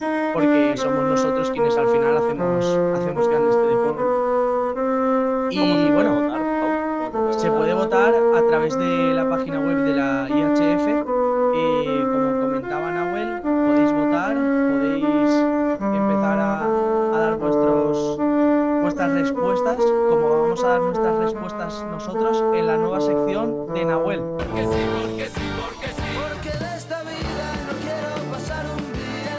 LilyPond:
\new Staff \with { instrumentName = "bassoon" } { \time 4/4 \tempo 4 = 76 dis'8 d'8 c'4 ais4 f4 | ais4 b4 c'4 d'4 | dis'4 a4 ais4 c'4 | cis'4 d'4 b4 c'4 |
f'4 d'4 cis'4 d'4 | g4 a4 d4 d'4 | cis'8 b8 ais4 b8 a8 gis4 | a4 d4 e4 a,4 | }